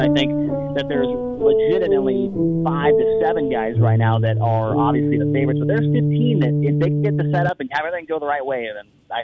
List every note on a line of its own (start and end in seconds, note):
0.00 0.47 D4
0.48 0.92 C#4
0.92 1.39 B3
1.40 1.85 A3
1.85 2.32 G3
2.35 2.81 E3
2.81 3.74 A3
3.74 4.68 A2
4.70 7.49 D3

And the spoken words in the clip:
I think that there's legitimately five to seven guys right now that are obviously the favorites, but there's 15 that if they can get the setup and have everything go the right way, then I